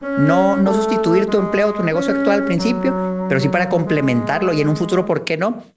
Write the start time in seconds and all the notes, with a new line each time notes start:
0.01 C#4
0.64 A3
1.26 G#3
1.92 C#4
2.57 F#3
3.84 G#3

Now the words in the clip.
no, no sustituir tu empleo, tu negocio actual al principio, pero sí para complementarlo y en un futuro, ¿por qué no?